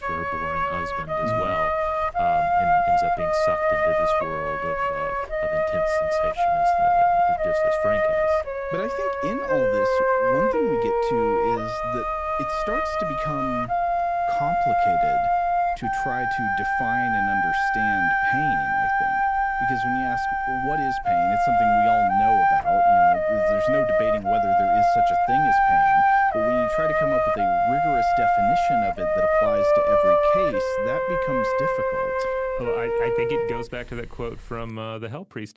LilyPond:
\new Staff \with { instrumentName = "flute" } { \time 4/4 \tempo 4 = 57 cis''4 dis''4 f''4 dis''4 | cis''4 dis''4 f''4 dis''4 | cis''4 c''4 ais'4 dis''4~ | dis''4 f''2 g''4~ |
g''1 | f''4 g''8 f''8 dis''4 f''4 | g''4 dis''4 f''4. dis''8 | d''4 c''2 ais'4 | }